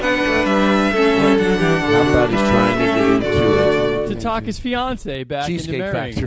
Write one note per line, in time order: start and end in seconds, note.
0.00 0.23 B3
0.00 0.93 D4
0.00 0.92 B4
0.00 0.45 F#5
0.26 0.45 A3
0.45 0.91 G3
0.45 1.37 E5
0.92 1.15 A3
0.92 1.38 C#4
0.92 1.58 A4
1.16 1.39 G3
1.37 1.60 F#3
1.37 2.75 D4
1.37 2.29 F#5
1.58 1.80 E3
1.58 1.81 G4
1.80 2.26 D3
1.80 2.05 A4
2.05 2.28 F#4
2.30 2.73 G3
2.30 2.77 B4
2.30 3.20 E5
2.73 3.19 A3
2.73 3.22 C#4
2.73 2.98 A4
2.98 3.21 G4
3.20 4.14 D3
3.20 4.14 A3
3.20 4.15 F#4
3.20 4.11 D5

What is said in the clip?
I don't know. What? How about he's trying to get into it? Trying to to talk his fiance back into Cheesecake marrying her.